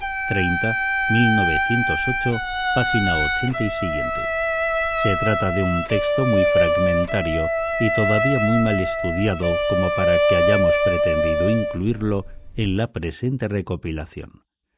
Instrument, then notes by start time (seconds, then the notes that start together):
violin
0.00 G5
2.32 F#5
3.53 E5
5.89 D5
7.07 E5
9.42 D5